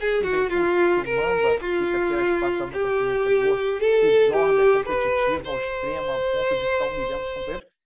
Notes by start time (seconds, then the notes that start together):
0.00 G#4
0.23 F#4
0.49 F4
1.05 A#4
1.60 F4
2.73 G4
3.80 A4
4.32 G4
4.85 B4
5.44 C5